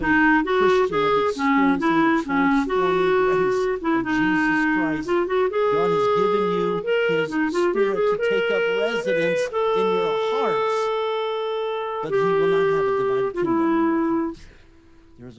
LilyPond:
\new Staff \with { instrumentName = "clarinet" } { \time 4/4 \tempo 4 = 134 dis'4 fis'4 gis'4 cis'4 | e'4 cis'4 fis'2~ | fis'8 e'8 dis'2~ dis'16 f'8 fis'16~ | fis'16 gis'2. ais'8.~ |
ais'16 dis'8 f'8 g'8 gis'8 ais'4.~ ais'16~ | ais'16 b'4 a'2~ a'8.~ | a'2. g'4~ | g'4.~ g'16 f'16 e'2 | }